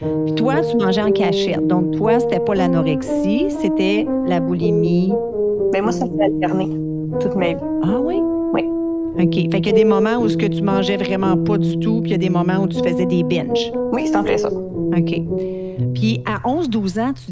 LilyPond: \new Staff \with { instrumentName = "tuba" } { \time 4/4 \tempo 4 = 118 dis4 ais4 g4 dis4 | ais4 c'4 d'4 dis'4 | c'4 gis8 f8 ais8 gis8 g8 f8 | dis2 b8 cis'8 dis'8 b8 |
e'2 e4 a4 | e4 b4 e2~ | e4 b4. ais8 b8 dis'8 | gis8 fis8 e4 fis4 b,4 | }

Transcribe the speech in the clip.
Puis toi, tu mangeais en cachette. Donc, toi, c'était pas l'anorexie, c'était la boulimie. Bien, moi, ça s'est alterné toute ma vie. Ah oui? Oui. OK. Fait qu'il y a des moments où ce que tu mangeais vraiment pas du tout, puis il y a des moments où tu faisais des binges. Oui, c'est en fait ça. OK. Puis à 11-12 ans, tu